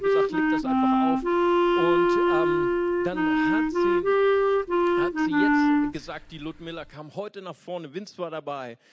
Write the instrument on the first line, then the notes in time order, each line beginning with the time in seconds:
clarinet
0.00 G4
0.29 D#4
0.62 C4
1.22 F4
3.12 D#4
3.71 F4
4.02 G4
4.67 F4
5.12 D#4
5.29 D4